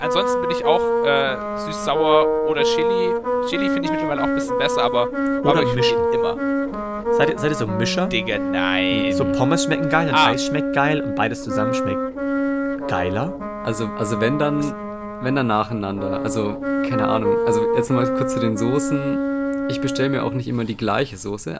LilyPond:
\new Staff \with { instrumentName = "bassoon" } { \time 4/4 \tempo 4 = 94 b4 ais4 gis4 dis4 | ais4 b8 cis'8 dis'8 cis'8 b4 | cis'8 b8 ais4 cis'8 gis8 ais8 gis8 | fis4 cis'2.~ |
cis'2 c'4 cis'4 | cis4 gis2.~ | gis4 cis4 cis'8 c'8 ais4 | c'4 cis'2. | }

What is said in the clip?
ansonsten bin ich auch äh, süß-sauer oder Chili. Chili finde ich mittlerweile auch ein bisschen besser, aber Oder Barbecue mischen. geht immer. Seid ihr, seid ihr so Mischer? Digga, nein. So Pommes schmecken geil und Ah. Eis schmeckt geil und beides zusammen schmeckt geiler? Also, also wenn dann, wenn dann nacheinander. Also, keine Ahnung. Also jetzt nochmal kurz zu den Soßen. Ich bestelle mir auch nicht immer die gleiche Soße.